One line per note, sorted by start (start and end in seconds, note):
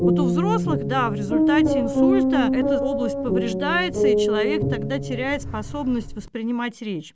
0.00 0.64 F3
0.64 1.30 C#3
1.30 1.63 D#4
1.65 1.94 C#4
1.94 2.60 C4
2.61 3.27 C#4
3.28 3.94 F#3
3.94 4.60 G#3
4.61 5.27 C#3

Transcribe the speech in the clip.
Вот у взрослых, да, в результате инсульта эта область повреждается, и человек тогда теряет способность воспринимать речь.